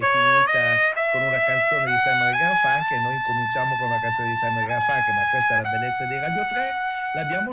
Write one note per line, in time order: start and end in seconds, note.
0.01 0.46 C#5
0.46 0.93 D#5
0.95 1.87 E5
1.87 2.33 F#5
2.33 2.80 G#5
2.80 4.67 A5
4.68 5.62 G#5
5.64 7.49 F#5